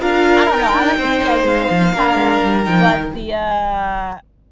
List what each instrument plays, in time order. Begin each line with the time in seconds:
0.00 cello D4, viola F4, violin A#4 F5
0.49 cello D#4, viola D#4, violin G5
0.72 cello D4
0.97 cello C4, violin C5
1.22 cello A#3
1.43 cello G#3, violin F5
1.70 cello F3
1.92 cello A#3, viola D4, violin A#4
2.14 cello G#3
2.43 cello G3
2.63 cello F3, viola D#4, violin G5
2.89 cello D#3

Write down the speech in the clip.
I don't know. I like the TIU protein powder, but the uh